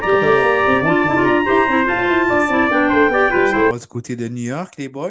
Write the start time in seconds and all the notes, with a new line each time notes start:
0.00 G3 G4 D5 A#5
0.24 A3
0.42 A#3
0.66 C4
0.83 D4 F4 A5
1.07 D#4 E4
1.15 F4
1.24 D4 A#5
1.45 E4 G4 C5
1.67 C4 E4
1.84 F4 A5
2.09 E4
2.29 D4 D5
2.48 C4 E4
2.70 B3 D4 G5
2.89 A3 C5
3.08 B3 G4 D5
3.29 G3 F4 B4
3.49 A3 E4 C5